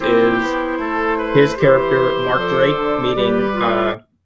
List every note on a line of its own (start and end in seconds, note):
0.00 0.39 C4
0.00 1.56 E4
0.00 0.78 G4
0.00 2.36 C5
0.42 0.78 B3
0.78 1.57 A3
0.78 1.18 A4
1.18 1.57 B4
1.56 2.36 E3
1.56 2.35 G4
1.56 3.15 C5
2.36 2.75 F3
2.36 3.16 A4
2.36 3.95 D5
2.75 3.14 D3
3.15 3.94 G3
3.15 3.53 G4
3.15 3.94 B4
3.53 3.93 F4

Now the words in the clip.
is his character Mark Drake meeting uh,